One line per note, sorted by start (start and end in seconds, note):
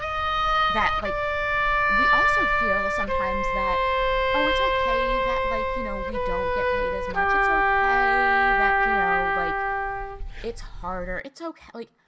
0.00 1.02 D#5
1.04 3.07 D5
3.07 6.12 C5
6.12 7.14 B4
7.14 10.19 G4